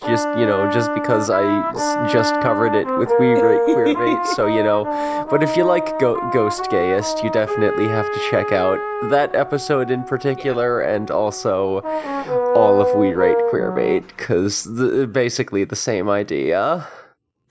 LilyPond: \new Staff \with { instrumentName = "trombone" } { \time 4/4 \tempo 4 = 137 d'2. e'4 | d'2~ d'8 c'8 ais4~ | ais4 f'4 dis'4 d'4 | dis'2 f'4 fis'4 |
dis'4 gis'2.~ | gis'4 fis'2.~ | fis'2. dis'8 cis'8 | b2 ais4 fis4 | }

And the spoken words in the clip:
just you know just because i s- just covered it with we rate queer bait so you know. But if you like go- ghost gayest you definitely have to check out that episode in particular and also all of we rate queer bait because basically the same idea